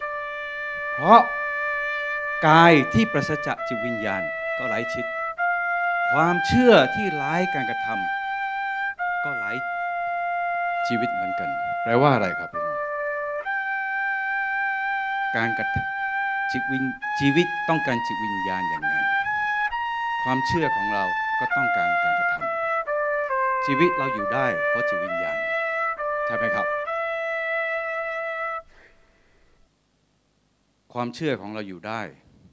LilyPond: \new Staff \with { instrumentName = "trumpet" } { \time 4/4 \tempo 4 = 67 d''1 | e''2 f''4 g''4~ | g''2 f''2~ | f''2 d''4 g''4~ |
g''2. gis''4 | ais''4 g''8 gis''8 ais''4 a''4 | f''4 e''8 d''8 c''4 d''4 | e''4 d''4 e''2 | }